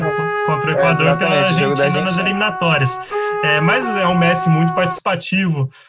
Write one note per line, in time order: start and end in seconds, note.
0.01 0.77 G#4
0.77 3.08 F#4
3.10 3.82 G#4
3.82 4.97 F#4